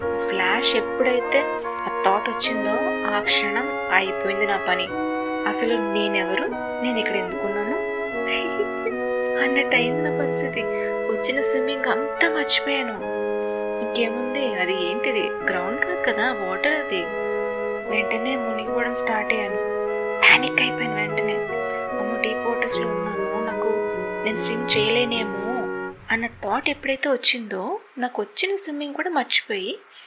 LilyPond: <<
  \new Staff \with { instrumentName = "trumpet" } { \time 4/4 \tempo 4 = 74 ais'4. c''8 cis''4 dis''4 | f''4 e''4 fis''4 gis''4 | fis''4 e''2 dis''4 | e''2. fis''4 |
gis''2. e''4~ | e''2. dis''4~ | dis''8 e''8 fis''4 e''4 dis''4 | cis''4 b'2 ais'4 | }
  \new Staff \with { instrumentName = "horn" } { \time 4/4 f'2 ais'4 gis'4~ | gis'4 cis''4 b'2~ | b'8 a'8 gis'4 fis'2 | gis'4 b'4 cis''2 |
c''2. cis''4~ | cis''4 b'4 cis''4 b'4~ | b'2~ b'8 cis''4 b'8~ | b'8 ais'8 gis'2 fis'4 | }
  \new Staff \with { instrumentName = "trombone" } { \time 4/4 cis'4. dis'8 f'4 dis'4 | cis'4 gis'4 fis'4 e'4 | dis'4 e'4 cis'4 b4~ | b4 e'4 a'2 |
dis'2 gis'2~ | gis'2 fis'2 | gis'4 fis'4 gis'8 fis'4. | gis'8 dis'4. cis'2 | }
  \new Staff \with { instrumentName = "tuba" } { \time 4/4 ais2. c'4 | cis'2 dis'4 e'4 | b4 cis'4 ais4 b4 | e4 gis4 a2 |
gis2. cis'4~ | cis'4 gis4 ais4 b4 | gis4 dis4 gis8 ais8 b4 | f8 g8 gis8 fis8 f8 cis8 fis4 | }
>>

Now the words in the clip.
ఫ్లాష్ ఎప్పుడైతే ఆ థాట్ వచ్చిందో ఆ క్షణం అయిపోయింది నా పని. అసలు నేనెవరు? నేను ఇక్కడ ఎందుకున్నాను అన్నట్టు అయింది నా పరిస్థితి. వచ్చిన స్విమ్మింగ్ అంతా మర్చిపోయాను. ఇంకేముంది? అది ఏంటిది? గ్రౌండ్ కాదు కదా వాటర్ అది. వెంటనే మునిగిపోవడం స్టార్ట్ అయ్యాను. ప్యానిక్ అయిపోయాను వెంటనే. అమ్మో డీప్ వాటర్స్లో ఉన్నాను. నాకు నేను స్విమ్ చేయలేనేమో అన్న థాట్ ఎప్పుడైతే వచ్చిందో నాకు వచ్చిన స్విమ్మింగ్ కూడా మర్చిపోయి